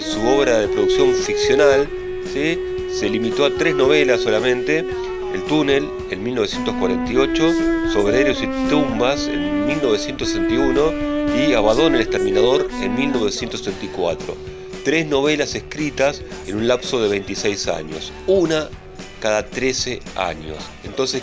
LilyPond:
\new Staff \with { instrumentName = "viola" } { \time 4/4 \tempo 4 = 97 dis'4 fis'4 gis'4 fis'4~ | fis'1~ | fis'2~ fis'8 b4 e'8~ | e'4 d'8 c'4 d'4.~ |
d'8 e'4 d'4. e'8 fis'8~ | fis'8 b4 fis'2~ fis'8~ | fis'1~ | fis'1 | }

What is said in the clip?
su obra de producción ficcional se limitó a tres novelas solamente, El túnel en 1948, Sobre héroes y tumbas en 1961 y Abadón el exterminador en 1974. Tres novelas escritas en un lapso de 26 años. Una cada 13 años. Entonces